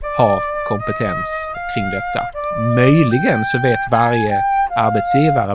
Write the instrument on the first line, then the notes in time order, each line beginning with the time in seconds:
flute
0.02 D5
0.78 D#5
1.54 F5
2.33 D5
3.10 G5
3.90 G#5
4.30 G5
4.69 F5